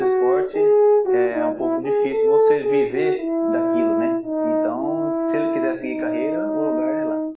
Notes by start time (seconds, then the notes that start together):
0.00 F#4
0.53 G#4
1.05 F#4
1.32 D#4
1.59 E4
1.83 G#4
2.11 A4
2.62 G#4
2.93 F#4
3.17 E4
4.22 D#4
4.73 E4
5.80 D#4